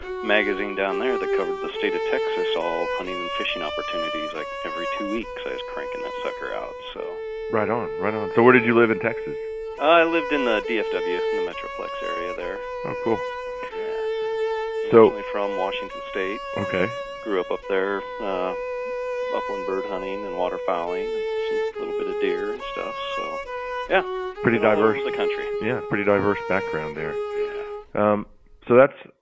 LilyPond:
\new Staff \with { instrumentName = "violin" } { \time 4/4 \tempo 4 = 69 fis'4 g'4 a'4 b'8 cis''8 | d''4 cis''4 b'2 | a'2.~ a'16 b'8.~ | b'16 a'4 cis''4 b'4. a'16~ |
a'4~ a'16 b'4 cis''4.~ cis''16~ | cis''16 b'2.~ b'8. | a'4 gis'4 cis''4 b'8 fis'8 | gis'2 ais'4 gis'4 | }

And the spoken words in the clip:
magazine down there that covered the state of Texas, all hunting and fishing opportunities. Like every two weeks, I was cranking that sucker out. So right on, right on. So where did you live in Texas? Uh, I lived in the DFW, in the Metroplex area there. Oh, cool. Yeah. So originally from Washington State. Okay. Grew up up there, uh, upland bird hunting and waterfowling, and some little bit of deer and stuff. So, yeah. Pretty diverse. the country. Yeah, pretty diverse background there. Yeah. Um, so that's.